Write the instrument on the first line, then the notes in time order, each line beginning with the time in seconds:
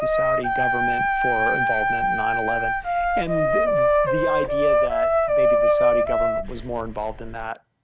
flute
0.00 D#5
0.43 G5
2.83 F5
3.26 D#5
3.66 D5
4.06 C5
4.47 D5
4.88 E5
5.27 D5
6.05 E5